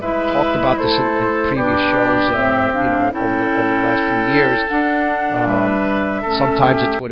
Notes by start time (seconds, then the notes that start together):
0.00 G#3 E4 B4 E5
0.77 A3 A4 C5
1.55 B3 D4 G4 D5
2.33 C4 E5
2.73 D4 F5
3.11 C#4 E4 A4 G5
4.68 D4 F#5
5.45 G3 B4 E5
6.21 A3 C#4 A4
6.64 G4